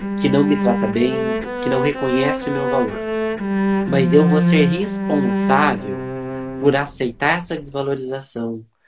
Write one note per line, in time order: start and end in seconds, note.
0.00 0.94 G3
0.94 1.42 A3
1.44 1.92 B3
1.93 2.40 C4
2.40 2.89 B3
2.89 3.37 A3
3.39 3.85 G3
3.85 4.81 F3
4.81 5.78 G3
5.78 6.75 C3